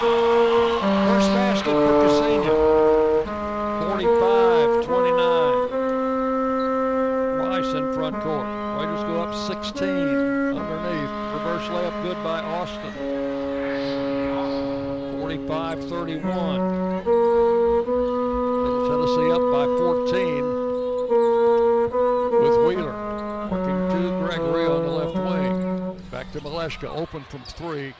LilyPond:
\new Staff \with { instrumentName = "bassoon" } { \time 4/4 \tempo 4 = 74 ais4 g4 d4 dis4 | gis4 ais4 b4 c'4~ | c'2 gis2 | cis'4 gis2. |
cis1 | fis4 ais4 b2~ | b2 ais4 b8 ais8 | gis4 fis4 e4 fis4 | }